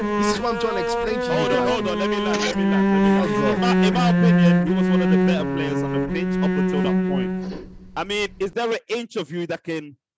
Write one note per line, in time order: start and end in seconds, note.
0.00 0.36 G#3
0.36 1.07 A#3
1.07 1.78 B3
1.78 2.50 G#3
2.53 3.23 G3
3.23 3.56 G#3
3.56 3.92 F#3
3.95 4.67 F3
4.67 5.38 F#3
5.38 6.08 C#3
6.08 7.51 F#3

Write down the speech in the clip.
This is what I'm trying to explain to you. Hold on, guys, hold on. Let me land. Let me land. Let me land. Oh god. But in my opinion, he was one of the better players on the pitch up until that point. I mean, is there an inch of you that can